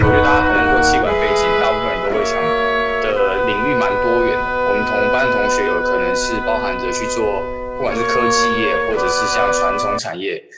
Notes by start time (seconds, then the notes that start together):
0.00 B3 D#4 F#4 B4
0.55 A#3 F#5
1.05 G#3 G#4 B4 E5
2.07 A#3 F#4 C#5
3.14 B3 B4 D#5
7.88 A#3 C#5
8.95 B3 B4 D5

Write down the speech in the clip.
我觉得大家可能做气管背景，大部分人都会想的领域蛮多元的。我们同班同学有可能是包含着去做，不管是科技业，或者是像传统产业，